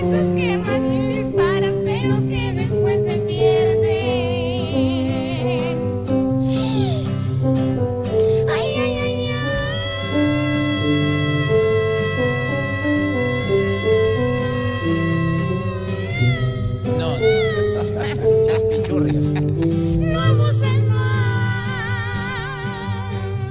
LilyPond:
\new Staff \with { instrumentName = "tuba" } { \time 4/4 \tempo 4 = 89 f4 c'4 g4 c4 | gis4 a4 b4 c'4 | b4 c'4 c4 c'8 b8 | a4 b4 cis'4 d'4 |
d4 a4 b8 cis'8 d'8 b8 | g8 a8 b4 e4 fis4 | b,4 b8 a8 gis4 a4 | d4 e4 a,2 | }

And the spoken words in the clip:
esos que